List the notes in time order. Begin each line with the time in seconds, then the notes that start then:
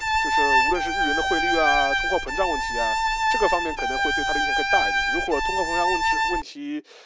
0.00 A5
0.74 G5
2.28 A5
3.77 G5
5.31 A5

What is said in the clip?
就是无论是日元的汇率啊、通货膨胀问题啊，这个方面可能会对它的影响更大一点。如果通货膨胀问题问题，